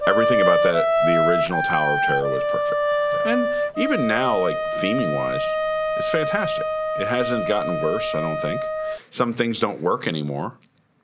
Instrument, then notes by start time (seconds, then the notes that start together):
clarinet
0.00 D5
0.73 E5
1.48 G5
2.21 D5
3.74 D#5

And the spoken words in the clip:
Everything about that the original Tower of Terror was perfect. And even now, like theming wise, it's fantastic. It hasn't gotten worse, I don't think. Some things don't work anymore.